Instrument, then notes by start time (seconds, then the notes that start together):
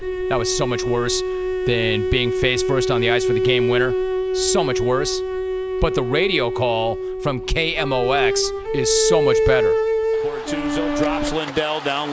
viola
0.00 F#4
7.75 G4
8.64 A4
10.45 D4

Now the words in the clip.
That was so much worse than being face first on the ice for the game winner. So much worse. But the radio call from KMOX is so much better. Bortuzzo drops Lindell down.